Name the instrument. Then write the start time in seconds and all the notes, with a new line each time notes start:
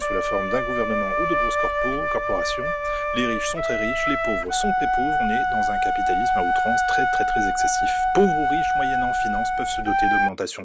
flute
0.00 D5
3.55 E5
4.47 F#5
9.84 G5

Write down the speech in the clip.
sous la forme d'un gouvernement ou de grosses corporations, les riches sont très riches, les pauvres sont très pauvres, on est dans un capitalisme à outrance très très très excessif. Pauvres ou riches, moyennant finances, peuvent se doter d'augmentations